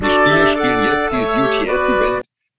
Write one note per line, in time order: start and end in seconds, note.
0.00 1.11 D4
0.00 0.27 F#4
0.00 0.54 A4
0.00 0.29 D5
0.27 0.55 G4
0.27 0.57 E5
0.54 1.38 A4
0.54 1.10 D5
0.54 1.10 F#5
1.10 1.66 A3
1.10 1.66 C#5
1.10 1.66 E5
1.40 1.66 G4
1.66 2.22 B3
1.66 2.22 F#4
1.66 2.22 B4
1.66 2.22 D5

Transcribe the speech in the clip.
Die Spieler spielen jetzt dieses UTS-Event,